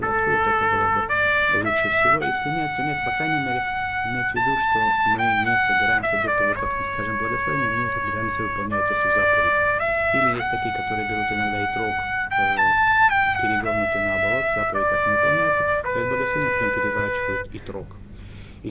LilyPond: \new Staff \with { instrumentName = "trumpet" } { \time 4/4 \tempo 4 = 110 a'2 d''4 e''4 | fis''1 | a''4. g''8 fis''4 e''8 d''8 | cis''1 |
d''2 e''4 fis''4~ | fis''2~ fis''8 g''8 a''4 | g''8 fis''8 e''2 d''4~ | d''4 b'2. | }